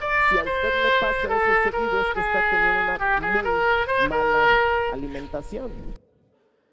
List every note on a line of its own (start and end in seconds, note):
0.00 0.43 D5
0.45 1.28 C5
1.28 1.71 A4
1.72 2.15 A#4
2.15 2.99 G#4
2.99 3.20 G4
3.21 3.42 G#4
3.44 3.87 A#4
3.87 4.08 C5
4.11 4.96 A#4